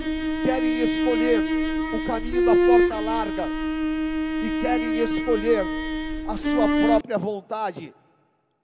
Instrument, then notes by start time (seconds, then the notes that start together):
viola
0.00 D#4
2.32 F4
2.92 D#4
6.43 D4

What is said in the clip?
querem escolher o caminho da porta larga e querem escolher a sua própria vontade